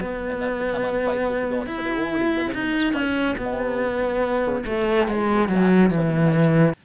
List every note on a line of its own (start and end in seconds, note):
0.00 1.66 B3
1.66 2.50 E4
2.54 2.93 D#4
2.93 3.35 C#4
3.37 4.64 B3
4.65 5.07 A3
5.07 5.48 G#3
5.48 5.90 F#3
5.90 6.74 E3